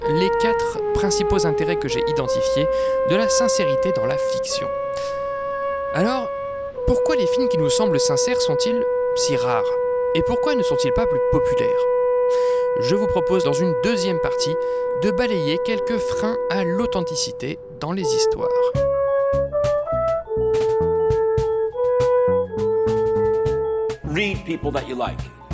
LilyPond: \new Staff \with { instrumentName = "horn" } { \time 4/4 \tempo 4 = 80 ais'4 gis'4. ais'8 c''4~ | c''2 cis''2~ | cis''4 b'2.~ | b'1~ |
b'1~ | b'1 | a'8 b'8 cis''4 d''8 e''8 a'4~ | a'4 b'4 a'2 | }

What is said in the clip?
les quatre principaux intérêts que j'ai identifiés de la sincérité dans la fiction. Alors, pourquoi les films qui nous semblent sincères sont-ils si rares? Et pourquoi ne sont-ils pas plus populaires? Je vous propose dans une deuxième partie de balayer quelques freins à l'authenticité dans les histoires. Read people that you like